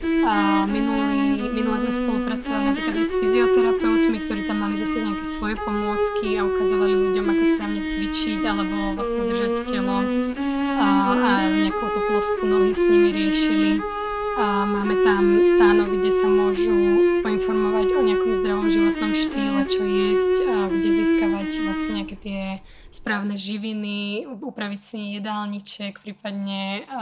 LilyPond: \new Staff \with { instrumentName = "viola" } { \time 4/4 \tempo 4 = 87 e'8 dis'8 cis'4 b4. cis'8 | dis'16 e'16 fis'4 e'8 dis'2 | gis'4 fis'4. e'8 dis'4~ | dis'4 ais4 b4 cis'4 |
b8 dis'8 gis'4 fis'8 f'8 dis'4 | gis'4. fis'8 f'4 fis'4 | f'4 fis'2 e'8 dis'8 | cis'8 fis'4. e'4 dis'4 | }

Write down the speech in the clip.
A minulý, minule sme spolupracovali napríklad aj s fyzioterapeutmi, ktorí tam mali zase nejaké svoje pomôcky a ukazovali ľuďom, ako správne cvičiť alebo vlastne držať telo a, a nejakú tú plosku nohy s nimi riešili. Máme tam stánok, kde sa môžu poinformovať o nejakom zdravom životnom štýle, čo jesť, kde získavať vlastne nejaké tie správne živiny, upraviť si jedálniček, prípadne